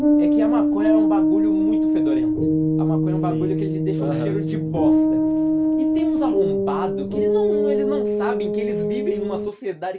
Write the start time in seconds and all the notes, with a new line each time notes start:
0.00 D4
0.77 D#4
2.37 D#3
4.76 D#4
6.31 G3
7.12 G#3